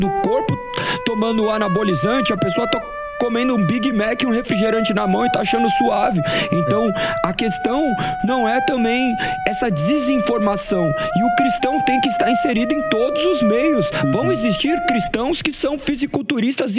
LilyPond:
\new Staff \with { instrumentName = "flute" } { \time 4/4 \tempo 4 = 127 g'8 a'8 b'2 cis''4 | d''4 e''4 d''2~ | d''4. e''4 fis''4 g''8~ | g''8 fis''8 e''8 d''4 e''4 fis''8~ |
fis''4. g''4 fis''4.~ | fis''8 d''2 dis''4 f''8~ | f''8 g''4 f''4 dis''4 d''8~ | d''4. dis''4. f''4 | }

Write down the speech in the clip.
do corpo, tomando anabolizante, a pessoa está comendo um Big Mac e um refrigerante na mão e tá achando suave. Então, a questão não é também essa desinformação. E o cristão tem que estar inserido em todos os meios. Uhum. Vão existir cristãos que são fisiculturistas